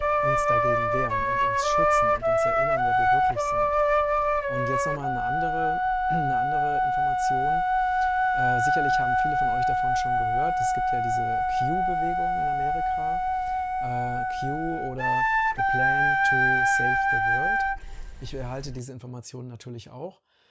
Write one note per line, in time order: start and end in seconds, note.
0.00 1.09 D5
1.09 1.62 C#5
1.62 2.17 D5
2.21 2.77 E5
2.77 3.32 F#5
3.35 4.41 D5
4.41 4.97 C#5
5.01 14.97 F#5
14.97 15.53 A5
15.57 17.79 G5